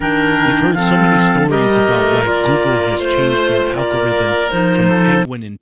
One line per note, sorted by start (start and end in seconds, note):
0.00 0.73 D#3
0.00 0.74 D4
0.00 0.74 A#4
0.00 0.73 G5
0.73 1.48 F3
0.73 1.48 C4
0.73 1.50 A4
0.73 1.48 F5
1.48 1.88 G3
1.48 2.23 G4
1.48 2.98 A#4
1.48 2.24 D#5
1.88 2.25 A3
2.23 2.98 A#3
2.23 4.48 F4
2.23 3.01 D5
2.98 3.73 A3
2.98 3.73 C5
2.98 3.75 C5
3.74 4.49 A#3
3.74 4.88 A#4
3.74 4.50 D5
4.50 5.25 F3
4.50 5.25 D#4
4.50 5.25 C5
4.88 5.25 A4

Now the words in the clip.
We've heard so many stories about why Google has changed their algorithm from penguin and